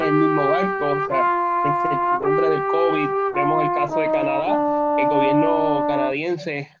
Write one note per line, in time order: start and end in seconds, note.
0.00 1.09 G4
1.10 2.21 F4
2.23 3.34 G4
3.34 3.89 F4
3.89 4.44 D#4
4.45 6.12 D4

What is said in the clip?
en el mismo barco, o sea, la incertidumbre del COVID. Vemos el caso de Canadá, el gobierno canadiense